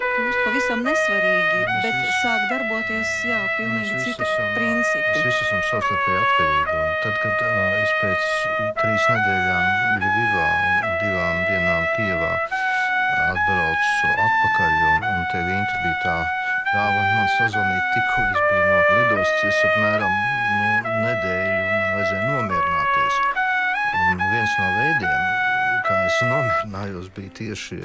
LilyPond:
\new Staff \with { instrumentName = "trumpet" } { \time 4/4 \tempo 4 = 72 b'4 dis''4 fis''4 e''4~ | e''4 dis''2 cis''4 | dis''2~ dis''8 e''8 fis''4 | gis''4 e''2 fis''4 |
gis''4 a''4 fis''2 | g''4 fis''4 d''4 dis''4 | gis''4 e''2 cis''4 | fis''8 gis''16 a''16 gis''4 fis''4 e''4 | }